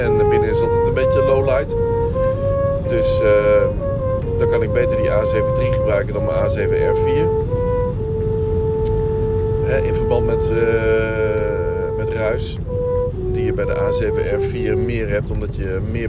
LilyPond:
\new Staff \with { instrumentName = "horn" } { \time 4/4 \tempo 4 = 128 gis'4 ais'4 c''4 cis''8 ais'8~ | ais'8 c''8 cis''4 c''2 | cis''8 c''8 ais'4 c''2~ | c''4 cis''4 a'2 |
b'4 a'2.~ | a'1~ | a'2. b'4 | fis'4 b'4 a'8 g'8 fis'4 | }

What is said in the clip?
en binnen is altijd een beetje low light. Dus uh, dan kan ik beter die A73 gebruiken dan mijn A7R4. Hè, in verband met, uh, met ruis, die je bij de A7R4 meer hebt omdat je meer